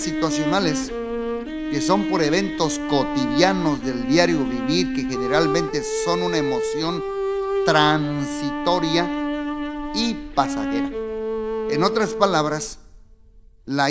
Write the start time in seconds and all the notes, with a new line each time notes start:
0.00 D#4
0.28 D4
0.58 C4
0.89 A#3
1.45 D#4
2.62 D4
3.81 C4
5.12 G4
5.68 A4
6.85 G4
7.98 D4
10.36 C#4
10.91 A3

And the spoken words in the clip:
situacionales, que son por eventos cotidianos del diario vivir, que generalmente son una emoción transitoria y pasajera. En otras palabras, la